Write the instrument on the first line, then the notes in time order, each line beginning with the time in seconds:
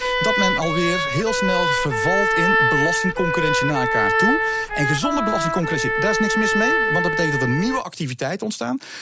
oboe
0.00 B4
0.61 C#5
1.25 B4
1.89 A4
3.15 B4
3.73 A4
4.69 G#4
5.01 E4
5.61 A4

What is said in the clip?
Dat men alweer heel snel vervalt in belastingconcurrentie naar elkaar toe. En gezonde belastingconcurrentie, daar is niks mis mee. Want dat betekent dat er nieuwe activiteiten ontstaan.